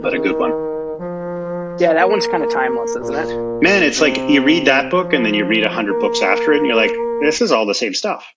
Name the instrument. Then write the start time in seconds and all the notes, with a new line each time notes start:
bassoon
0.00 D#3
0.98 F3
1.98 A#3
2.99 A#2
3.94 C3
4.91 F3
5.87 A#3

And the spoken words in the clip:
but mm-hmm. a good one. Yeah, that one's kind of timeless, isn't it? Man, it's like you read that book and then you read a hundred books after it, and you're like, this is all the same stuff.